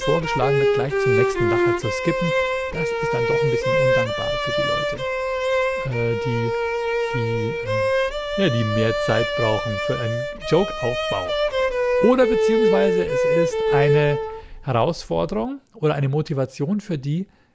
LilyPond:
\new Staff \with { instrumentName = "violin" } { \time 4/4 \tempo 4 = 133 c''8 ais'8 gis'4 g'4 f'4 | c''2 ais'2 | c''4 d''2 c''4~ | c''4 ais'2.~ |
ais'4 c''4 d''2~ | d''2. dis''4~ | dis''4 d''8 c''8 b'4 a'4~ | a'4 b'4 a'2 | }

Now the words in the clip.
vorgeschlagen wird, gleich zum nächsten Lacher zu skippen. Das ist dann doch ein bisschen undankbar für die Leute, äh, die, die äh, ja, die mehr Zeit brauchen für einen Joke-Aufbau. Oder beziehungsweise es ist eine Herausforderung oder eine Motivation für die,